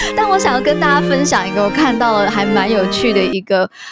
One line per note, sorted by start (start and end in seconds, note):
0.00 0.31 G#3
0.00 0.63 D#4
0.00 1.31 G#4
0.00 0.66 C5
0.31 0.64 G3
0.65 1.34 F3
0.65 1.31 F4
0.65 1.32 D5
1.31 2.01 D#3
1.31 1.64 A#3
1.31 2.34 A#4
1.31 1.99 G5
1.64 1.98 C4
1.99 2.65 D3
1.99 2.32 D4
1.99 2.68 F5
2.32 2.66 C4
2.32 2.64 A4
2.64 2.98 G3
2.64 2.99 A#3
2.64 3.31 G4
2.64 3.33 D#5
3.02 3.33 A3
3.02 3.33 C4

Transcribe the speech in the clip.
但我想要跟大家分享一个我看到了还蛮有趣的一个